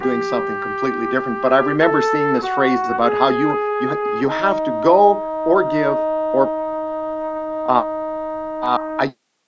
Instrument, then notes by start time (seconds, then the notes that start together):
trombone
0.00 G4
1.80 A4
2.41 F#4
3.02 G#4
4.26 D#4